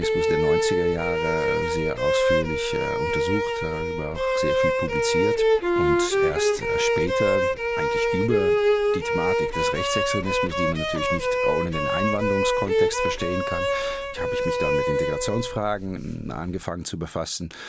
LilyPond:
\new Staff \with { instrumentName = "violin" } { \time 4/4 \tempo 4 = 123 a'2 ais'2 | c''4 ais'2.~ | ais'8 c''4. ais'4 a'8 f'8~ | f'8 g'8 gis'8 ais'4 c''4 ais'8~ |
ais'4 gis'4. ais'4 b'8 | cis''4 b'8 cis''8 dis''8 cis''8 b'4 | cis''4 b'4 a'8 b'8 cis''4~ | cis''4 b'2. | }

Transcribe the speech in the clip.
der 90er Jahre sehr ausführlich äh, untersucht, darüber auch sehr viel publiziert. Und erst äh, später, eigentlich über die Thematik des Rechtsextremismus, die man natürlich nicht ohne den Einwanderungskontext verstehen kann. Ich habe ich mich dann mit Integrationsfragen angefangen zu befassen